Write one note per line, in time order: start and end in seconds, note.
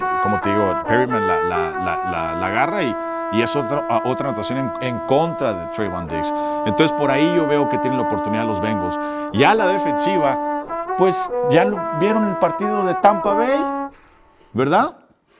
0.00 0.42 F#4
0.42 0.85 E4
0.85 1.07 D4
1.09 1.52 A4
1.52 1.73 G4
1.73 2.16 F#4
2.16 6.07 E4
6.08 9.34 D4
9.34 9.55 C#4
9.57 10.65 D4
10.69 10.87 E4
10.87 11.28 F#4
11.28 11.72 B3
11.75 12.61 E4
12.61 13.03 F#4
13.03 13.25 E4
13.27 13.47 D4
13.47 13.91 C#4